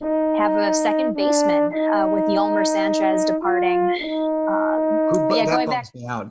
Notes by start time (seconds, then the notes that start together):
0.01 D#4
1.15 D4
1.71 D#4
3.41 F4
4.01 D#4